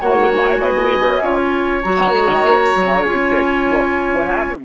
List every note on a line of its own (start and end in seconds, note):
0.00 0.60 A#3
0.00 1.21 F#4
0.00 0.61 C#5
0.00 0.30 F#5
0.31 1.82 G#5
0.60 1.20 B3
0.60 1.22 D#5
1.21 1.82 C#4
1.21 1.82 F4
1.21 4.55 C#5
1.82 2.13 F#3
1.82 3.04 F#4
1.82 3.02 A#5
2.13 2.41 G#3
2.41 2.72 A#3
2.75 3.03 F#3
3.02 4.54 C#4
3.02 4.55 F4
3.02 4.54 G#5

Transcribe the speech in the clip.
Hollywood Live, I believe, or uh, Hollywood Holly, Fix. Hollywood Fix. Well, what happened